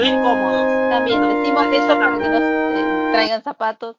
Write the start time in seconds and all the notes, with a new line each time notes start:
0.00 C4 D#4 C5 G#5
1.08 D4 F4 A#4 F5
2.19 D#4 G5
2.73 F4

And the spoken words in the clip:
ven cómodos. También, decimos eso para que nos eh, traigan zapatos.